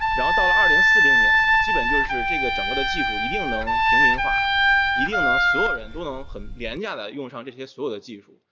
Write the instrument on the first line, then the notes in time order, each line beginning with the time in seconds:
oboe
0.00 A5
2.08 G5
3.66 A5
4.17 G5
5.12 F5